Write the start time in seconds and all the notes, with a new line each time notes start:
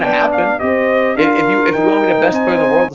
0.00 B3 D4 D5 G5
0.32 F5
0.59 C4 G4 C5 D#5
1.15 D4 F4 A#4 F5
1.72 D#4 G5
2.31 C4 C5 G#5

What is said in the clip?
to happen. If, if you if you want to be the best player in the world, the